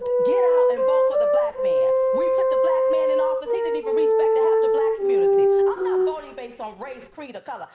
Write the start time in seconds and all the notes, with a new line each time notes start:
0.00 B4
0.76 C5
1.11 D5
1.54 C5
3.45 A#4
3.83 A4
4.98 G4
5.76 F#4